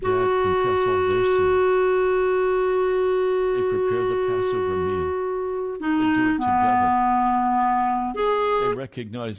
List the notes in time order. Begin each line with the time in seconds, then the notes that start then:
0.01 F#4
5.80 D#4
6.38 B3
8.14 G#4